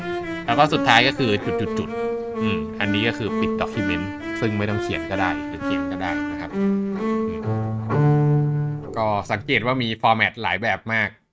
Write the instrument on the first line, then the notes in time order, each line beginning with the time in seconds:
double bass
0.00 F4
0.23 E4
0.47 D4
0.70 C#4
0.93 D4
1.16 C4
1.42 A#3
1.65 A3
1.88 A#3
2.34 A3
2.80 D4
3.27 A3
3.74 D4
4.20 E4
4.68 F4
4.91 E4
5.12 D4
5.59 C#4
6.03 D4
6.51 G3
6.99 A3
7.44 A2
7.92 D3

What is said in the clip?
แล้วก็สุดท้ายก็คือจุดจุดจุดอืม อันนี้ก็คือปิดด็อกิเมนต์ซึ่งไม่ต้องเขียนก็ได้ หรือเขียนก็ได้นะครับอืมก็สังเกตว่ามีฟอร์แมตหลายแบบมาก